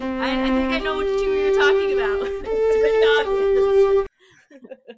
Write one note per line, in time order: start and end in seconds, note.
0.00 0.79 C4
0.79 2.41 G4
2.45 3.24 A4
3.24 4.05 G4